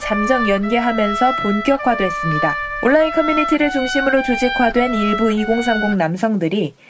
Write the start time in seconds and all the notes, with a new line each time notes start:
0.00 D5
0.62 E5
1.78 D5
2.98 E5
3.59 F#5
4.15 G5
4.74 E5
5.36 F#5